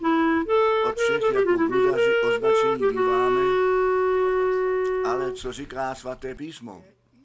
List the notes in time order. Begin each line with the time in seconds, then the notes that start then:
0.00 E4
0.45 A4
0.96 A#4
1.20 A4
1.33 G4
1.45 F4
1.56 E4
1.69 F#4
1.93 A#4
2.40 A4
2.79 G4
2.93 F#4